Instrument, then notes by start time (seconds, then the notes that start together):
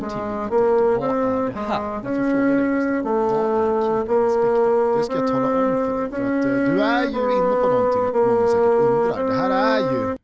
bassoon
0.00 G#3
0.49 A#3
0.99 C4
1.54 G#3
2.02 C#4
3.03 A3
4.07 A#3
5.08 C4
6.10 C#4
7.12 B3
8.12 A#3
9.14 C4